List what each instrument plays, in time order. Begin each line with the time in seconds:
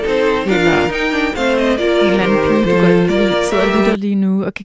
0.00 cello C4, viola D#4, violin A4
0.08 violin C5
0.46 cello D4, viola F4, violin A#4 F5
0.89 cello D#4, viola D#4, violin G5
1.11 viola D4
1.35 cello A3, viola C4, violin C5 F5
1.58 violin D#5
1.77 cello A#3, viola F4, violin A#4 D5
2.19 cello D#3, viola G4, violin C5
2.64 cello F3, viola F4, violin A4
3.07 cello A#3, violin A#4 D5
3.50 cello A3, viola G4, violin E5
3.75 cello G3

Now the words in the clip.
eller en eller anden pige, du godt kan lide, sidder og lytter lige nu og kan